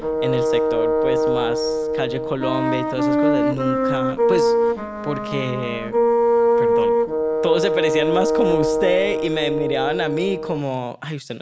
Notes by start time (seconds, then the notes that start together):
0.00 D#3
2.40 D#4
2.96 D4
3.56 C4
4.16 A#3
4.75 G#3
5.91 A#3
7.06 D#3